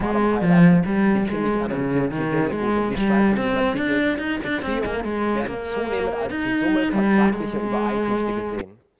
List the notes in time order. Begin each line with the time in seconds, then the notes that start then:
0.00 G#3
0.41 F3
0.85 G3
1.28 G#3
1.71 C#3
2.10 D#3
2.50 G#3
2.97 G3
3.36 C4
3.76 D4
4.18 D#4
4.43 D4
4.62 C4
4.85 A#3
5.03 G#3
5.46 A#3
6.30 D#4
6.92 G3
7.33 G#3